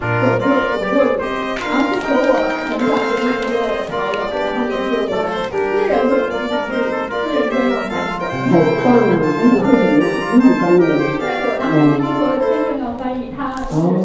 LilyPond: <<
  \new Staff \with { instrumentName = "violin" } { \time 4/4 \tempo 4 = 150 ais'4 d''2 dis''4 | f''4 g''2 f''4~ | f''8. dis''4 d''2 dis''16~ | dis''8. d''8 c''8 ais'4 c''4 d''16~ |
d''8. c''4 d''4 e''4 f''16~ | f''8 g''2~ g''8 a''4 | f''4 ais''4 a''4 g''4 | f''4 e''4 d''4 c''4 | }
  \new Staff \with { instrumentName = "trumpet" } { \time 4/4 f'4 ais'4 d''4 c''4 | ais'2. c''4~ | c''4.~ c''16 ais'4 g'4~ g'16~ | g'8. a'4 g'4. f'8.~ |
f'16 ais'4 a'8 ais'8 d''8 c''8 ais'8 a'16~ | a'8 ais'16 c''2.~ c''16 | d''2 c''4 ais'8 c''8 | d''4 c''4 a'2 | }
  \new Staff \with { instrumentName = "trombone" } { \time 4/4 d'4 f'4 g'8 gis'8 g'4 | f'4 dis'4.~ dis'16 c'4~ c'16~ | c'4.~ c'16 f'4 d'4 c'16~ | c'8. a4 d'4 c'4 ais16~ |
ais16 d'8 dis'4 f'4 g'4 c'16~ | c'16 f'4 e'4.~ e'16 f'4 | d'4 g'8 f'8 dis'8 f'8 g'4~ | g'2 f'4 e'4 | }
  \new Staff \with { instrumentName = "tuba" } { \time 4/4 ais,4 ais4 b4 c'4 | d'4 dis'2 a4~ | a4.~ a16 ais4 b4 c'16~ | c'8. fis4 g4 a4 ais16~ |
ais8. c'4 ais8 a8 g4 f16~ | f8. c2~ c16 f4 | ais8 a8 g4 c'8 d'8 dis'4 | b4 c'4 d'4 a4 | }
>>